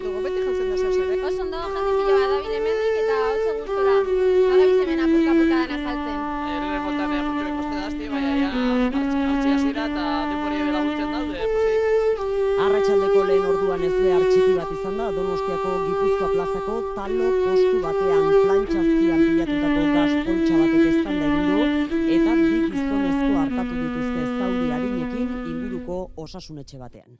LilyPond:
\new Staff \with { instrumentName = "viola" } { \time 4/4 \tempo 4 = 74 fis'2 g'4 a'4~ | a'8 g'8 fis'4 e'4 d'4~ | d'2 cis'8 b8 cis'4 | d'2 a'4 g'4~ |
g'4 fis'4 g'2~ | g'4 fis'4 g'4 e'4 | d'4 e'4 d'4 e'4 | cis'4 b2. | }